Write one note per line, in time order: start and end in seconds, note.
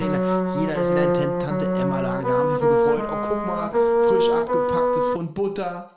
0.00 0.72 F#3
0.74 1.48 F3
1.48 2.22 F#3
2.22 2.59 B3
2.60 2.96 A#3
2.96 3.70 G#3
3.72 4.46 A#3
4.46 5.16 B3